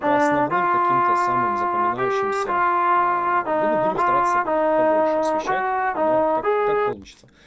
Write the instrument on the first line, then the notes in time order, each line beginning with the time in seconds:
trombone
0.02 D4
0.50 F4
1.97 G4
2.47 F4
3.45 D#4
3.97 F4
4.45 D#4
5.46 F#4
5.95 D#4
6.43 G#4